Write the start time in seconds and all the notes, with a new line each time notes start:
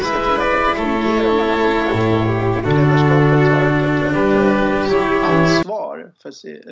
0.00 G#3 E4 B4 E5
0.38 D5
0.76 A3 A4 C#5
1.92 A2
2.25 G4
2.63 D3 D4 F#4 A4
4.12 G3 G4 B4
4.87 F#3 E4 C#5
5.27 E3